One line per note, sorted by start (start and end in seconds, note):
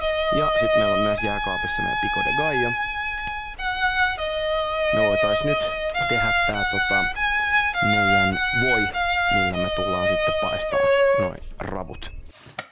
0.00 1.17 D#5
1.17 3.55 G#5
3.58 4.17 F#5
4.17 5.93 D#5
5.93 6.53 F5
6.54 7.13 F#5
7.15 7.73 G#5
7.73 8.32 F5
8.32 8.91 F#5
8.93 9.53 F5
9.53 10.71 D#5
10.71 11.31 C#5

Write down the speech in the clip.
ja sitten meillä on myös jääkaapissa meidän pico de gallo. Me voitaisiin nyt tehdä tämä tota, meidän voi, millä me tullaan sitten paistaa noin ravut.